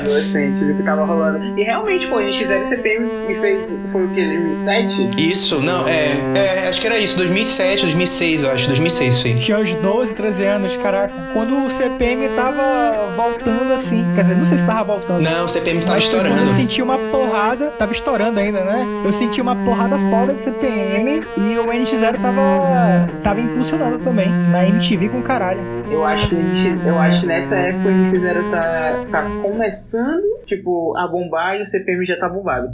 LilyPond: \new Staff \with { instrumentName = "cello" } { \time 4/4 \tempo 4 = 65 g2 c'4 a4 | g2 c4 c'4~ | c'4 b4 a4 b4 | c'4 a8 d'8 ais8 c'8 f4 |
ais4 a8 g8 a4 ais4 | gis4 g4 a4 ais8 a8 | g8 f8 dis4 f4 ais,4 | gis8 fis8 f8 cis8 fis8 gis8 b8 gis8 | }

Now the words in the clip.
Adolescente do que tava rolando. E realmente, pô, a gente fizeram CPM, isso aí foi o quê? 2007? Isso, não, é, é... Acho que era isso, 2007, 2006, eu acho. 2006, isso aí. Tinha uns 12, 13 anos, caraca. Quando o CPM tava voltando assim, quer dizer, não sei se tava voltando. Não, o CPM tava mas foi quando estourando. eu senti uma porrada, tava estourando ainda, né? Eu senti uma porrada foda de CPM e o NX0 tava, tava impulsionando também, na MTV com caralho. Eu acho que o NX, eu acho que nessa época o NX0 tá, tá começando, tipo, a bombar e o CPM já tá bombado.